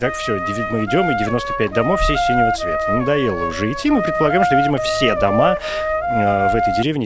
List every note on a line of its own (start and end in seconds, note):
0.01 0.86 D#5
0.86 1.26 F5
1.26 1.69 C#5
1.71 2.14 D#5
2.14 2.57 F5
2.57 2.99 D#5
2.99 3.85 C#5
3.86 4.28 D#5
4.28 4.71 F5
4.74 5.16 D#5
5.16 5.59 D5
5.60 6.01 D#5
6.01 6.83 F5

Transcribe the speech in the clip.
так все, мы идем, и 95 домов все синего цвета. Надоело уже идти, мы предполагаем, что, видимо, все дома в этой деревне